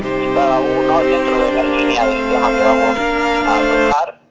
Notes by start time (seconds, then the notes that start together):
0.00 C3 D#4 G4 C5
1.00 C4
1.48 A#3 D4
1.97 A3 C4 C5 F5
2.94 A#3 D4 A#4
3.44 A3 C5